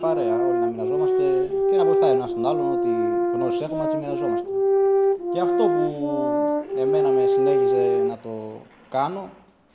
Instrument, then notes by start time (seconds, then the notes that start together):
horn
0.00 F4
0.74 F#4
1.48 G4
2.24 F4
3.66 D#4
4.06 F4
4.44 G4
5.19 F4
5.93 D4
6.68 G4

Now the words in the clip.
μια παρέα, όλοι να μοιραζόμαστε και να βοηθάει ο ένας τον άλλον ότι γνώσεις έχουμε, να τι μοιραζόμαστε. Και αυτό που εμένα με συνέχιζε να το κάνω